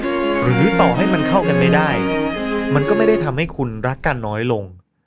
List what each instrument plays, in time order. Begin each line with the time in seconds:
0.00 cello A#3, viola C#4, violin F4 C#5
0.22 cello G#3
0.47 cello F#3, violin A#4 F5
0.71 cello F3
0.93 cello F#3, viola C4, violin D#4 D#5
1.20 cello D#3
1.39 cello F3, viola C#4, violin G#4 C#5
1.65 violin D#5
1.85 cello F#3, violin A#4
2.10 cello D#3
2.33 cello G#3, viola C4, violin G#4
2.80 cello C#3, viola F4, violin C#5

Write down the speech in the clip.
หรือต่อให้มันเข้ากันไม่ได้มันก็ไม่ได้ทำให้คุณรักกันน้อยลง